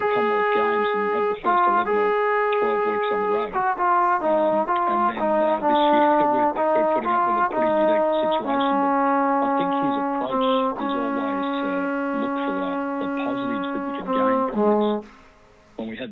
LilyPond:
\new Staff \with { instrumentName = "trombone" } { \time 4/4 \tempo 4 = 128 gis'2. f'4 | gis'2.~ gis'8 fis'8 | f'4 dis'4 f'4 dis'4 | d'2 dis'4 f'4 |
dis'2 cis'2~ | cis'2 c'4 cis'4~ | cis'1~ | cis'2 c'4 gis4 | }